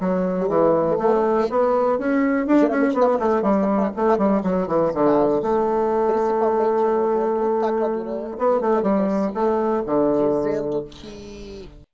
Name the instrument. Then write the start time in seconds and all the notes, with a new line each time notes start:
bassoon
0.00 F#3
0.48 E3
0.98 A3
1.50 B3
1.98 C#4
2.46 D4
2.70 C#4
2.93 B3
3.19 A3
3.42 G3
3.96 A3
4.17 G3
4.42 F#3
4.67 E3
4.94 D3
5.42 A3
8.38 B3
8.60 A3
8.82 G3
9.34 A3
9.86 D3